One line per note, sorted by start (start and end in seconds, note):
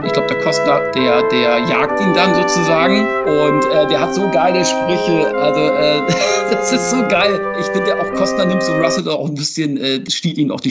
0.00 0.92 G#3
0.00 1.86 E4
0.00 0.95 B4
0.00 0.94 E5
0.95 1.88 A3
0.95 1.87 A4
0.95 1.87 C5
1.86 2.78 B3
1.86 2.78 D4
1.86 4.41 G4
1.86 2.76 D5
2.76 4.85 C4
2.76 4.18 C4
2.76 3.22 E5
3.25 3.72 C5
3.73 5.32 G5
4.20 5.31 D#4
4.42 7.42 C5
4.88 6.25 G#3
5.31 6.23 C4
5.31 7.17 F5
6.23 6.69 G3
6.23 7.16 G#4
6.69 7.15 F3
7.15 8.08 G3
7.15 8.99 G4
7.15 8.10 D5
7.42 8.09 B4
8.09 8.99 C4
8.09 8.99 C5
8.09 8.99 D#5